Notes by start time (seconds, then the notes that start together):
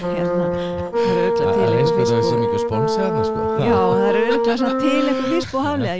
0.00 F3
0.91 A#3
2.70 A3
3.64 A#3
4.57 C4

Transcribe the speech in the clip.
hérna það eru auðvitað til það er einhver sko það sem fiskbúð ekki þarna sko. Já, það eru svona til einhver fiskbúhaflega